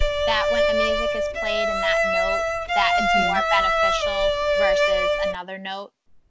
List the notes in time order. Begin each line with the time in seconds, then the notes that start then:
0.00 D5
1.34 E5
2.68 F5
3.34 E5
4.00 D5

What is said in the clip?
that when a music is played in that note that it's mm-hmm. more beneficial versus another note?